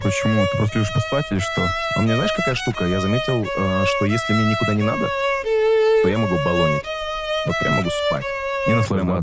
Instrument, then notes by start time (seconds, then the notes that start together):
violin
0.01 C#5
0.68 D#5
1.38 E5
2.06 D#5
2.36 E5
2.55 F#5
2.74 D#5
3.44 C#5
4.08 E5
4.79 C#5
5.44 A4
6.15 C#5
6.83 D#5
7.49 E5
7.83 D5
8.21 C#5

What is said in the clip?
Почему? Ты просто любишь поспать или что? А у меня знаешь, какая штука? Я заметил, э, что если мне никуда не надо, то я могу баллонить. Вот прям могу спать. И наслаждаться,